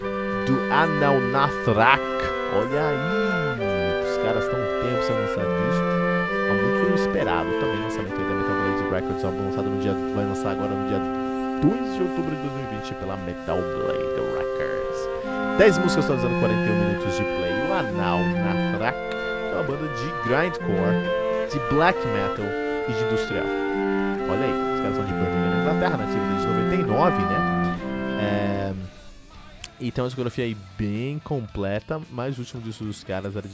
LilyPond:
<<
  \new Staff \with { instrumentName = "oboe" } { \time 4/4 \tempo 4 = 67 d''2 e''4 f''4 | g''8 f''8 e''4 d''2 | c''4 d''4 e''2~ | e''1~ |
e''4 f''4 gis''4 g''4 | a''8 g''8 f''4 d''4 c''4 | d''8 e''8 f''2 e''4 | f''4 e''4 d''4 c''4 | }
  \new Staff \with { instrumentName = "horn" } { \time 4/4 b'2 c''2 | d''4. c''4. b'4 | a'4 g'2.~ | g'2. c''4~ |
c''1~ | c''2~ c''8 ais'8 a'8 c''8 | ais'4 a'4 g'2 | a'4 g'4. f'8 e'4 | }
  \new Staff \with { instrumentName = "clarinet" } { \time 4/4 g'2. a'4 | g'4. a'16 ais'16 a'4 g'4 | e'4 d'4 c'2~ | c'2. g'4~ |
g'4 c'4 f'4. e'8 | f'8 e'8 f'2.~ | f'2 d'4 c'4~ | c'2 b4 g4 | }
  \new Staff \with { instrumentName = "cello" } { \time 4/4 g2 c'8 b8 a4 | b4 c'4 f4 g4 | a4 b4 c'2~ | c'1~ |
c'8 ais8 gis8 g8 f4 c'4 | f4 a4 ais4 f8 a8 | ais8 c'8 d'8 a8 ais8 g8 c'8 c8 | f4 g8 f8 g8 f,8 c4 | }
>>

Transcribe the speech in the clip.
do Anaunathrak. Olha aí, os caras estão um tempo sem lançar discos. É muito esperado também lançamento aí da Metal Blade Records, álbum lançado no dia vai lançar agora no dia 2 de outubro de 2020 pela Metal Blade Records. 10 músicas totalizando 41 minutos de play. O Anaunathrak, que é uma banda de grindcore, de black metal e de industrial. Olha aí, os caras são de Birmingham, na Inglaterra, nativa desde 99, né? É... E tem uma discografia aí bem completa, mas o último disco dos caras era de